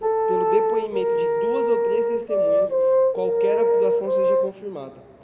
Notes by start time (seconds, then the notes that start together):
0.01 A4
0.92 A#4
2.28 D5
2.69 C5
3.14 A#4
4.04 C5